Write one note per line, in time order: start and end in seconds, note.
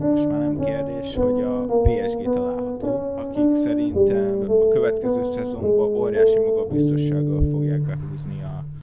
0.00 0.56 D4
0.58 1.14 C#4
1.16 1.69 B3
1.69 2.24 A#3
2.24 2.80 B3
2.82 3.35 C#4
3.35 3.90 D4
3.94 4.47 G3
4.47 5.03 A3
5.03 5.58 B3
5.61 6.14 G#3
6.14 6.69 A3
6.70 7.81 D3